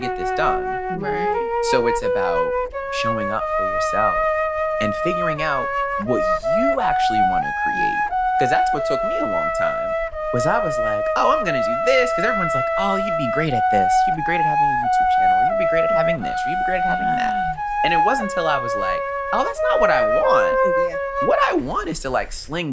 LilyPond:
\new Staff \with { instrumentName = "flute" } { \time 4/4 \tempo 4 = 89 fis'4. gis'8 ais'4 b'4 | cis''4 dis''2. | cis''4 dis''8 e''8 fis''4 gis''4 | fis''4 e''2 dis''4~ |
dis''4 e''2. | fis''4 gis''4 fis''4 e''4 | fis''2 gis''4 cis''4~ | cis''4 dis''4 c''4 cis''4 | }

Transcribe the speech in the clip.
get this done. Mhm. Right. So it's about showing up for yourself and figuring out what you actually want to create. Because that's what took me a long time. Was I was like, oh, I'm gonna do this because everyone's like, oh, you'd be great at this. You'd be great at having a YouTube channel. Or you'd be great at having this. Or you'd be great at having that. And it wasn't until I was like, oh, that's not what I want. Uh, Yeah. What I want is to like sling